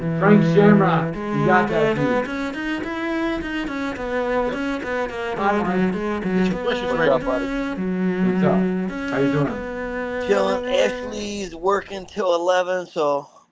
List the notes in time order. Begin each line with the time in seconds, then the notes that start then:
0.00 E3
1.14 G#3
1.68 A3
1.96 B3
2.25 C#4
2.54 D#4
2.84 E4
3.41 D#4
3.67 C#4
3.96 B3
4.53 C#4
4.83 B3
5.09 A#3
5.37 G#3
5.66 F#3
5.93 G#3
6.24 F#3
6.51 B3
7.21 C#4
7.76 F#3
8.89 C#4
9.48 B3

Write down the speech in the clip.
Frank Shamrock. We got that dude. Yep. Hi, Mike. Get your questions What's ready. up, buddy? What's up? How you doing? Chilling. Ashley's working till eleven, so